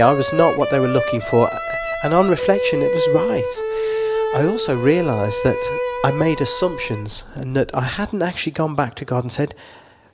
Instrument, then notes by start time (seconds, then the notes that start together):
violin
0.00 C#5
0.60 D5
1.20 E5
2.37 B4
3.55 A4
4.72 B4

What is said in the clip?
I was not what they were looking for. And on reflection, it was right. I also realized that I made assumptions and that I hadn't actually gone back to God and said,